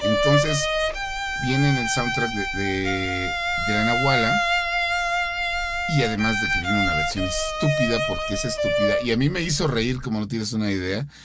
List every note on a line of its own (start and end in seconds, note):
0.00 0.45 D5
0.45 0.92 D#5
0.94 2.84 G5
2.84 6.17 F5
6.18 6.63 G5
6.63 7.11 F5
7.16 8.57 D#5
8.57 9.04 D5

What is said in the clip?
Entonces, viene en el soundtrack de, de, de la Nahuala. Y además de que viene una versión estúpida, porque es estúpida. Y a mí me hizo reír, como no tienes una idea,